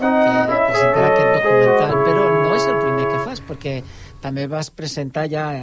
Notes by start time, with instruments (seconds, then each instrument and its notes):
0.00 tuba C4, trombone D#4, horn D#5, trumpet F#5
0.47 tuba C#4, trombone E4, trumpet E5
0.72 trombone G#4, horn C#5
0.92 tuba F#3, trombone A4, trumpet D#5
1.42 tuba G#3, trombone G#4, horn C5
1.65 trombone F#4
1.88 tuba C#3, trombone E4, horn G#4, trumpet C#5